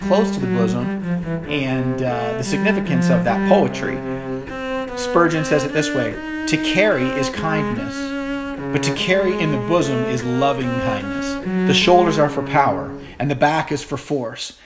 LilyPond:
\new Staff \with { instrumentName = "cello" } { \time 4/4 \tempo 4 = 147 g4 fis4 g8 f8 e8 d8 | c4 a4 g4 f4 | g4 c2 c'4 | b4 c'4 d'4 dis'4~ |
dis'4 c'4 gis4 cis'4~ | cis'4 cis4 gis2 | a4 ais4 c'4 cis'4 | fis4 gis4 cis2 | }